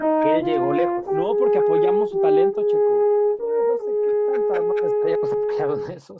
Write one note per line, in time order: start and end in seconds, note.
0.00 0.41 D#4
0.41 1.04 F4
1.06 1.25 G4
1.25 2.10 G#4
2.11 2.52 G4
2.52 3.37 G#4
3.39 3.79 A#4
3.79 5.91 G#4